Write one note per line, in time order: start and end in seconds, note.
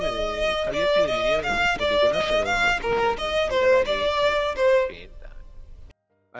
0.00 0.70 D#5
0.73 1.07 D5
1.07 1.42 D#5
1.43 1.78 F5
1.79 2.12 D5
2.12 2.45 D#5
2.45 2.80 F5
2.82 3.16 A#4
3.18 3.49 D#5
3.49 3.84 C5
3.85 4.55 D5
4.56 4.91 C5